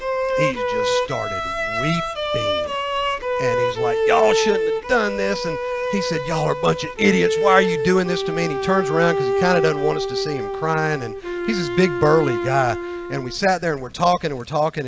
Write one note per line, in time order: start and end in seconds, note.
0.00 0.54 C5
0.55 1.08 B4
1.09 2.15 E5
2.15 2.66 D5
2.66 3.20 C#5
3.21 3.75 B4
3.75 4.82 A4
4.83 6.95 B4
6.95 8.03 A4
8.03 11.22 G4
11.22 13.36 F4